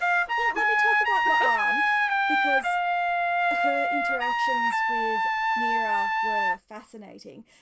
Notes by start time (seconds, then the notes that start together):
0.00 F5
0.28 A#5
0.55 G#5
1.05 A#5
1.57 G#5
2.09 G5
2.63 F5
4.20 A#5
4.72 A5